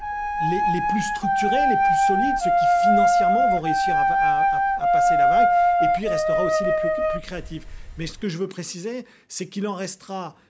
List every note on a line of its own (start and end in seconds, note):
0.00 1.20 G#5
1.21 2.39 G5
2.39 3.59 F5
3.62 4.79 G5
4.79 5.99 F5
6.02 7.22 D#5